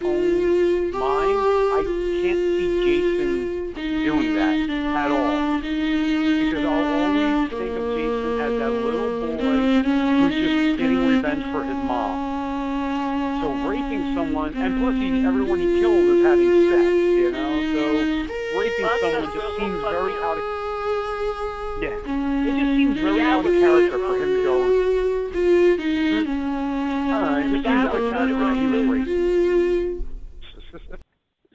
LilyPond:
\new Staff \with { instrumentName = "viola" } { \time 4/4 \tempo 4 = 64 f'4 g'4 f'2 | dis'4 d'4 dis'4 d'4 | ais2 c'8 cis'8 dis'8 c'8 | cis'2.~ cis'8 c'8~ |
c'8 f'2 dis'4 ais'8~ | ais'8 gis'2. cis'8~ | cis'8 dis'8 f'8 fis'4. f'8 dis'8 | cis'4. c'16 ais16 c'4 f'4 | }